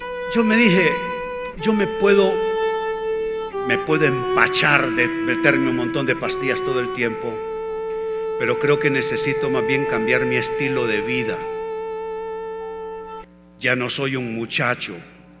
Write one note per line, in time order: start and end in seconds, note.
0.00 1.53 B4
1.58 3.51 A4
3.51 3.89 G4
3.89 4.66 F#4
4.69 6.22 E4
6.22 7.00 F#4
7.00 13.23 A4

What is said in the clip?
yo me dije, yo me puedo me puedo empachar de meterme un montón de pastillas todo el tiempo, pero creo que necesito más bien cambiar mi estilo de vida. Ya no soy un muchacho,